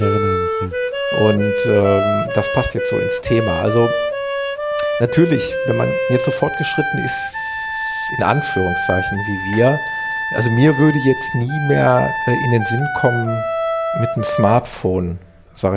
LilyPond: \new Staff \with { instrumentName = "clarinet" } { \time 4/4 \tempo 4 = 131 a'4. b'8 cis''4 b'4 | e''4 cis''4 b'4 cis''4 | d''4 cis''4 d''4 b'4 | c''2 g''2 |
a''2 g''2 | a''1~ | a''4 g''4 a''4. g''8 | fis''4 e''2 d''4 | }